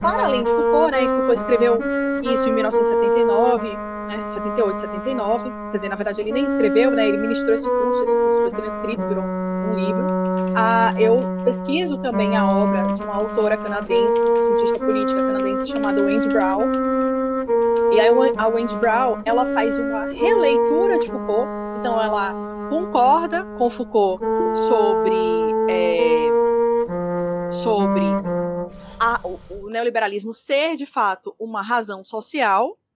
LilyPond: \new Staff \with { instrumentName = "bassoon" } { \time 4/4 \tempo 4 = 67 gis8 ais8 c'8 gis8 cis'8 c'8 ais4 | gis2. cis'4~ | cis'8 b8 ais8 gis8 fis2~ | fis4. g4 gis4 ais8~ |
ais8 c'4 cis'4 c'4 ais8~ | ais8 gis4 cis'4 ais4 gis8~ | gis2. a4~ | a4 ais4 f4 g8 f8 | }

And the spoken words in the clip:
Para além de Foucault, né, Foucault escreveu isso em 1979, né, 78, 79. Quer dizer, na verdade, ele nem escreveu, né, ele ministrou esse curso, esse curso foi transcrito, virou um livro. Ah, eu pesquiso também a obra de uma autora canadense, cientista política canadense, chamada Wendy Brown. E aí a Wendy Brown, ela faz uma releitura de Foucault, então ela concorda com Foucault sobre, é, sobre a, o, o neoliberalismo ser, de fato, uma razão social,